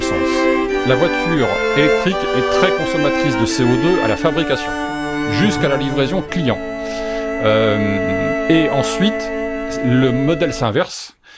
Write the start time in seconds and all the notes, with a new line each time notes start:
0.00 C4 E4 G4 C5
0.68 B3 D4 G5
1.36 A3 A4 C5 F5
2.09 B3 G4 D5 G5
2.78 C4 E4 C5
3.31 A#4
3.48 C#4 A4 A5
4.16 D4 F#5
4.88 D3
6.27 A3 C#4 E5